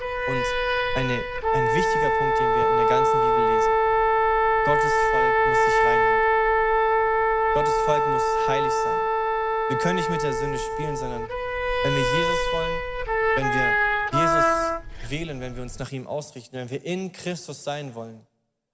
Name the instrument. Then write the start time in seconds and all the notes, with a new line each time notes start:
oboe
0.00 B4
1.42 A4
11.29 B4
13.07 A4
13.41 G#4
14.11 E4